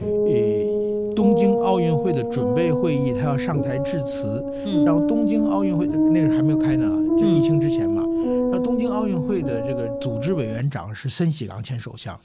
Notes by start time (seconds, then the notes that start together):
0.00 G#3
1.18 A#3
2.35 B3
3.56 C#4
4.71 D4
5.88 D#4
7.07 E4
8.22 B3
9.41 C#4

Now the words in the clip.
诶。东京奥运会的准备会议，他要上台致辞。嗯，然后东京奥运会那个还没有开呢，就疫情之前嘛。嗯、然后东京奥运会的这个组织委员长是森喜朗前首相。